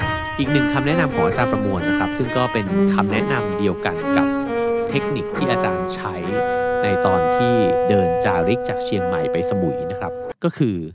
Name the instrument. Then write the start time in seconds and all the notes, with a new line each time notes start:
double bass
0.00 D#4
0.46 D4
0.88 C4
1.11 A#3
1.34 C4
1.79 D4
2.25 D#4
2.67 G3
3.16 G#3
4.01 C#4
4.46 A#3
4.91 G#3
5.38 F#3
6.28 B3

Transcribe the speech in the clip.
อีกหนึ่งคำแนะนำของอาจารย์ประมวลนะครับ ซึ่งก็เป็นคำแนะนำเดียวกันกับเทคนิคที่อาจารย์ใช้ในตอนที่เดินจาริกจากเชียงใหม่ไปสมุยนะครับก็คือ